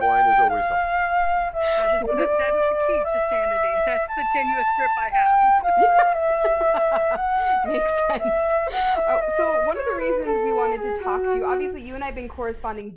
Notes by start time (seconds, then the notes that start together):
0.00 G5
0.49 F5
1.52 E5
2.06 D5
3.04 E5
4.07 A5
5.10 G5
5.62 F5
6.14 E5
7.16 F#5
7.65 D#5
8.18 E5
8.72 F#5
8.95 E5
9.21 D#5
9.74 C#5
9.98 B4
10.24 A4
10.76 G#4
11.00 F#4